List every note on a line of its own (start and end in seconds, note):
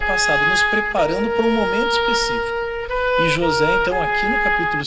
0.00 0.95 G#4
0.96 2.89 A#4
2.89 3.37 B4
3.41 3.89 A#4
3.90 4.83 G#4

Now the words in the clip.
passada, nos preparando para um momento específico. E José, então, aqui no capítulo